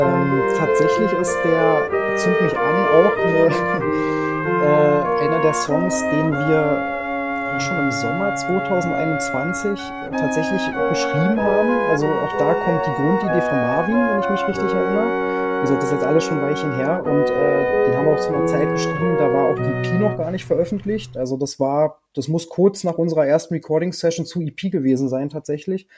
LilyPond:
<<
  \new Staff \with { instrumentName = "trumpet" } { \time 4/4 \tempo 4 = 95 c''2 d''4 dis''4 | d''4 dis''8 d''8 c''2 | cis''4 dis''4 f''2~ | f''2.~ f''8 fis''8 |
gis''4 fis''4 gis''4 ais''4~ | ais''4 gis''4. fis''4.~ | fis''2. dis''4~ | dis''4 cis''2 dis''4 | }
  \new Staff \with { instrumentName = "horn" } { \time 4/4 a'8 ais'8 c''2 ais'4~ | ais'2. a'4 | ais'4 gis'2.~ | gis'1~ |
gis'4 cis''4 b'4 ais'8 b'8 | cis''8 ais'8 dis''4 cis''4 ais'4~ | ais'2. fis'4 | gis'2 fis'2 | }
  \new Staff \with { instrumentName = "trombone" } { \time 4/4 f'2. g'4 | f'4 dis'8 f'8 g'4 f'4~ | f'4 dis'4 cis'2~ | cis'1 |
dis'4 cis'4 dis'8 f'8 fis'4~ | fis'2 f'4 cis'4~ | cis'2. b4~ | b2 ais4 fis4 | }
  \new Staff \with { instrumentName = "tuba" } { \time 4/4 f8 g8 a8 f8 ais8 a8 g8 a8 | ais8 a8 g8 f8 dis4 f4 | ais4 c'4 cis'2 | cis2 cis'2 |
c'4 ais4 gis4 fis8 gis8 | ais4 b4 cis'4 fis4~ | fis2. b8 ais8 | gis8 fis8 e4 fis4 b,4 | }
>>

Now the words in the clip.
Ähm, tatsächlich ist der Zünd mich an auch eine, äh, einer der Songs, den wir auch schon im Sommer 2021 äh, tatsächlich geschrieben haben. Also auch da kommt die Grundidee von Marvin, wenn ich mich richtig erinnere. Wie gesagt, das ist jetzt alles schon Weilchen her und äh, den haben wir auch zu einer Zeit geschrieben, da war auch die EP noch gar nicht veröffentlicht. Also das war, das muss kurz nach unserer ersten Recording-Session zu EP gewesen sein tatsächlich.